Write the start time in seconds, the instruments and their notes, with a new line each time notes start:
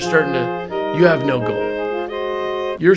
0.00 tuba F3, horn F4, saxophone G#4, clarinet C5
0.68 tuba G3, horn D#4, saxophone A#4, clarinet D#5
1.37 tuba G#3, saxophone G#4, clarinet C5
1.56 saxophone A#4
1.74 saxophone G#4
1.90 horn F4
2.07 horn F#4, saxophone C5, clarinet D#5